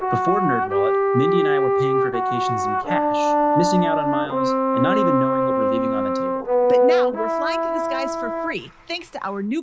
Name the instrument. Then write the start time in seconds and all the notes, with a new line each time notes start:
trombone
0.00 F#4
0.70 G4
2.13 F#4
2.85 D4
4.30 C4
6.44 B3
7.13 E4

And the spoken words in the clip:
Before NerdWallet, Mindy and I were paying for vacations in cash, missing out on miles, and not even knowing what we're leaving on the table. But now we're flying through the skies for free thanks to our new